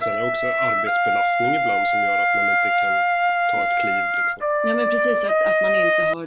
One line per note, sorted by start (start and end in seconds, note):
0.00 0.85 E5
0.85 4.38 F5
4.40 5.28 D5
5.28 6.14 D#5